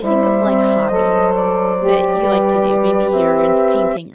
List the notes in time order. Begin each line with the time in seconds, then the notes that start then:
0.00 G3 E4 C5 E5
0.41 C4
0.87 F#3 A4 D#5
1.34 D5
1.78 G4
2.20 G3 B4
3.11 C4 E5